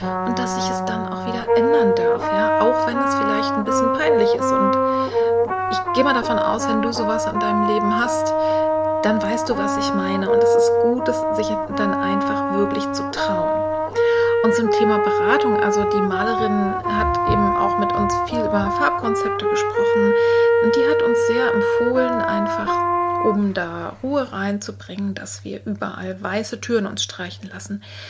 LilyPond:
\new Staff \with { instrumentName = "trombone" } { \time 4/4 \tempo 4 = 82 fis2 ais4 dis'4 | cis'4 c'8 ais8 c'4 ais8 fis'8 | f'8 dis'8 cis'8 dis'8 f'4 dis'4~ | dis'4 cis'4 ais4 dis'4 |
cis'2 dis'4 ais'4 | gis'2 fis'4 f'4~ | f'4 dis'8 f'8 g'8 gis'8 ais'4~ | ais'2 e'4 f'4 | }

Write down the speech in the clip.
und dass ich es dann auch wieder ändern darf, ja, auch wenn es vielleicht ein bisschen peinlich ist. Und ich gehe mal davon aus, wenn du sowas in deinem Leben hast, dann weißt du, was ich meine. Und es ist gut, sich dann einfach wirklich zu trauen. Und zum Thema Beratung, also die Malerin hat eben auch mit uns viel über Farbkonzepte gesprochen. Und die hat uns sehr empfohlen, einfach um da Ruhe reinzubringen, dass wir überall weiße Türen uns streichen lassen.